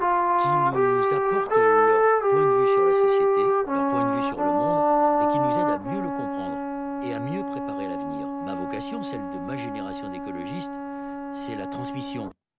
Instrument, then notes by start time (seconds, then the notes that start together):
trombone
0.00 F4
0.74 G4
1.50 A4
2.21 G4
3.65 C#4
4.36 D4
5.80 C#4